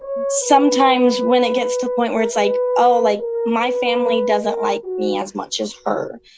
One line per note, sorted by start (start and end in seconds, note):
0.00 0.41 C#5
0.41 2.10 B4
2.12 2.32 A#4
2.32 3.16 B4
3.18 3.59 A#4
3.59 4.43 B4
4.43 4.83 A#4
4.83 5.25 F#4